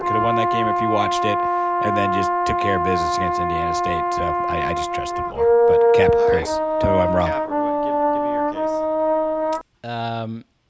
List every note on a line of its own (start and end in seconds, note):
0.00 5.34 F4
5.34 6.41 A#3
6.42 7.48 D#4
7.48 8.54 D4
8.54 9.61 D#4